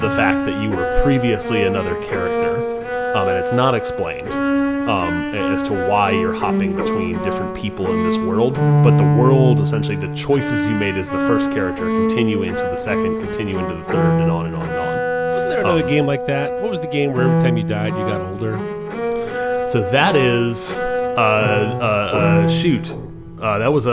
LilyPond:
\new Staff \with { instrumentName = "double bass" } { \time 4/4 \tempo 4 = 84 cis'4 b4 ais8 gis8 ais4 | b2 cis'4 d'8 cis'8 | b8 a8 g8 a8 fis4 a4 | d2~ d8 d'4 cis'8~ |
cis'8 a4 b8 a8 gis8 fis8 e8~ | e8 b2.~ b8 | e4 fis4 gis8 ais8 b4 | fis4 b4 b,4 e4 | }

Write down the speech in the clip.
the fact that you were previously another character, um, and it's not explained um, as to why you're hopping between different people in this world. But the world, essentially, the choices you made as the first character continue into the second, continue into the third, and on and on and on. Wasn't there another um, game like that? What was the game where every time you died, you got older? So that is, uh, uh, uh shoot, uh, that was a